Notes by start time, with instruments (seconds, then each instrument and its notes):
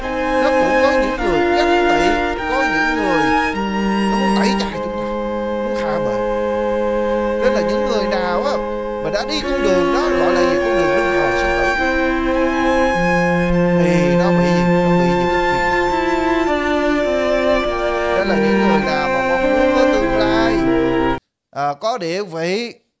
0.00 cello C4, viola D#4, violin C5 G#5
1.17 cello D4, viola F4, violin A#4 F5
2.37 viola D#4, cello D#4, violin G5
2.96 violin G#5
3.53 cello G3, violin A#5
4.70 cello G#3, violin C5 G#5
9.42 cello C#4, viola F4, violin C#5
10.00 cello C4
10.57 cello A#3, violin G5
11.77 cello C4, viola E4, violin C5
12.33 violin G#5
12.92 cello F3, viola F4
13.53 violin A5
15.30 cello F4
15.89 cello E4
16.46 cello D4, violin D5
17.04 cello C4
17.64 cello A#3, violin G5
18.23 cello G3, violin A#4
18.82 cello C4, violin C5
19.42 viola D4
20.00 cello C3, viola E4
20.64 violin A#4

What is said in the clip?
Nó cũng có những người ganh tị, có những người nó muốn tẩy chay chúng ta, muốn hạ bệ. Nên là những người nào á, mà đã đi con đường đó, gọi là gì? Con đường luân hồi sanh tử. Thì nó bị gì? Nó bị những cái phiền não đây là những người nào mà mong muốn có tương lai? À, có địa vị